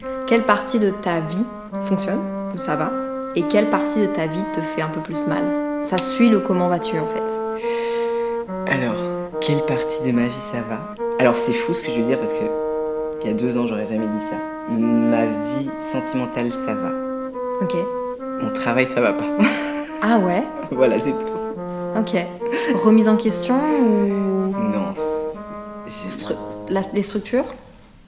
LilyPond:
\new Staff \with { instrumentName = "bassoon" } { \time 4/4 \tempo 4 = 71 c'4 gis4 g4 c'4 | d'4 dis'4 d'4 c'4 | a4 ais4 fis8 f8 dis4 | gis4 ais4 dis2~ |
dis8 dis'4 d'4 dis'4 c'8~ | c'8 b4 c'4 d'4 dis'8~ | dis'8 a4 f4 ais4 f8 | ais8 gis8 g8 dis8 gis4 gis,4 | }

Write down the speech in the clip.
Quelle partie de ta vie fonctionne, ou ça va, et quelle partie de ta vie te fait un peu plus mal? Ça suit le comment vas-tu, en fait? Alors, quelle partie de ma vie ça va? Alors, c'est fou ce que je veux dire parce que il y a deux ans, j'aurais jamais dit ça. Ma vie sentimentale, ça va. Ok. Mon travail, ça va pas. Ah ouais voilà, c'est tout. Ok. Remise en question ou Non, stru- la- les structures?